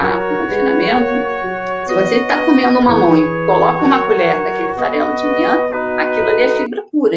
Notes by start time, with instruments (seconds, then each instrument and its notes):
0.00 tuba F#3, trombone F#4, horn A#4, trumpet C#5
0.47 tuba G#3, horn B4
0.96 tuba A#3, horn C#5
1.42 tuba F#3
1.86 tuba B3, trumpet D#5
2.38 horn B4
2.86 tuba E3, trombone G#4, trumpet C#5
3.78 tuba F#3, trombone F#4, horn A#4
4.76 tuba B3, horn B4, trumpet D#5
5.70 trombone D#4, horn F#4, trumpet B4
6.20 tuba A3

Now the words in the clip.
com o refinamento, se você está comendo uma mão e coloca uma colher daquele farelo de manhã, aquilo ali é fibra pura.